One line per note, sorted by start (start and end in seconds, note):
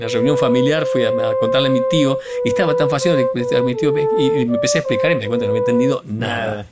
0.00 0.74 B4
0.74 2.24 C5
2.25 2.98 B4
2.98 3.35 C5
3.36 3.73 B4
3.73 4.48 A4
4.48 4.84 D5
4.84 5.22 C5
5.23 5.97 B4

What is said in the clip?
la reunión familiar, fui a, contarle a mi tío y estaba tan fascinado a mi tío y, me empecé a explicar y me di cuenta que no había entendido nada.